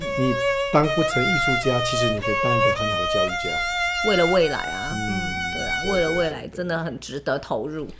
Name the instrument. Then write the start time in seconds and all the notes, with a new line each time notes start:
violin
0.00 C#5
0.83 D#5
1.10 F5
1.63 D#5
2.22 C#5
2.75 D#5
3.29 F5
4.40 F#5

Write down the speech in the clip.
你当不成艺术家，其实你可以当一个很好的教育家。为了未来啊，嗯，对啊，为了未来真的很值得投入。